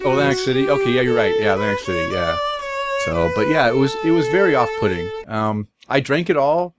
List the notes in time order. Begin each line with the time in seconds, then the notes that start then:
0.00 F#4
0.51 G4
1.05 A4
1.55 B4
1.84 C#5
2.10 D5
2.60 C#5
3.12 B4
3.67 A4